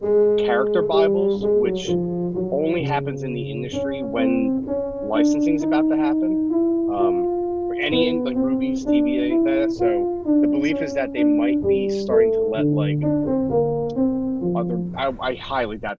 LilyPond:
\new Staff \with { instrumentName = "tuba" } { \time 4/4 \tempo 4 = 129 gis2 g4 gis8 fis8 | f4 fis4 cis2 | cis'4 c'4 cis'4 d'4 | dis'2 e'4 f'4~ |
f'4 b4 c'4 d'4 | e'4 f'4 d'4 cis'4 | d'4 g4 a4 d4 | d'8 c'8 ais4 c'4 f4 | }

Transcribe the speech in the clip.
character Bibles, which only happens in the industry when licensing is about to happen. Um, any in like movies, TV, anything like that. So the belief is that they might be starting to let like other I, I highly doubt